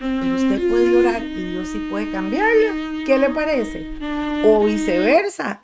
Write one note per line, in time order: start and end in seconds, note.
0.00 0.57 C4
0.57 1.14 F4
1.15 4.00 D#4
4.00 4.57 D4
4.61 5.16 D#4